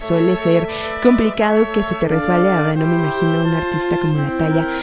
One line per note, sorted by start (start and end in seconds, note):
0.00 1.02 A3
0.00 0.66 A4
0.00 0.67 C#5
0.00 2.07 E5
0.67 1.36 B4
0.67 1.36 D5
1.02 1.36 G#3
1.39 2.04 A3
1.39 2.77 A4
1.39 2.07 C#5
2.04 2.73 D4
2.04 2.74 D5
2.04 2.74 F5
2.74 3.45 E4
2.74 3.45 G4
2.74 4.47 C5
2.74 3.43 G5
3.43 4.14 F4
3.43 4.12 A5
4.14 4.81 C4
4.14 4.81 E4
4.14 4.81 G5
4.49 4.81 A#4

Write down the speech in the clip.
suele ser complicado que se te resbale. Ahora no me imagino un artista como la talla